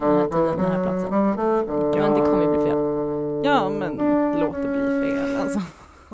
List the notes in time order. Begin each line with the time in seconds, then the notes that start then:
0.00 D3
0.30 E3
0.56 F#3
1.09 G3
1.35 A3
1.66 D3
3.96 D4
4.50 C#4